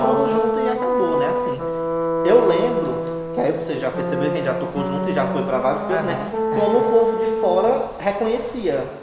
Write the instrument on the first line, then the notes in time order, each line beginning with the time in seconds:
bassoon
0.00 A3
0.76 B3
1.57 E3
3.93 F3
4.74 F#3
5.51 G#3
6.30 A3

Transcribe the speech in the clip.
mundo junto e acabou, né? Assim. Eu lembro, que aí você já percebeu que a gente já tocou junto e já foi para vários coisas, né? Como o povo de fora reconhecia,